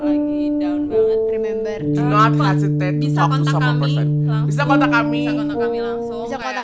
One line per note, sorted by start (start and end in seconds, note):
0.00 0.88 D4
0.91 1.79 A3
1.79 4.66 D3
4.66 5.53 D4
5.53 6.42 A#3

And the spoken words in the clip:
lagi down banget. remember Do Eh, not hesitate to bisa talk to kontak some kami person. langsung, Bisa kontak kami. Bisa kontak kami langsung. bisa kontak